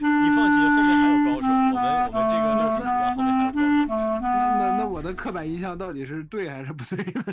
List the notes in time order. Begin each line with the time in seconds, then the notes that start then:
0.00 D4
1.39 C4
1.73 B3
2.11 A3
2.82 B3
3.15 C4
3.53 D4
3.87 A3
4.20 B3